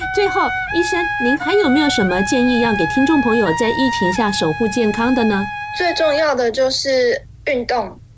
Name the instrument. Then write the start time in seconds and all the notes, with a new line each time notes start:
trumpet
0.00 F#5
0.67 G#5
1.39 F#5
2.09 G#5
3.45 A#5
4.14 G#5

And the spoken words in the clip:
最后，医生您还有没有什么建议要给听众朋友在疫情下守护健康的呢？最重要的就是运动，